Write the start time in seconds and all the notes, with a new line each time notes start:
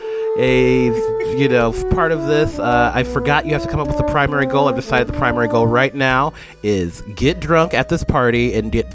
0.00 A4
1.69 F#4
2.09 E4
2.51 D4
2.96 B3
3.39 E4
3.79 D4
4.23 C4
4.84 A3
5.05 D4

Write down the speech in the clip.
a you know part of this uh, i forgot you have to come up with a primary goal. I've decided the primary goal right now is get drunk at this party and get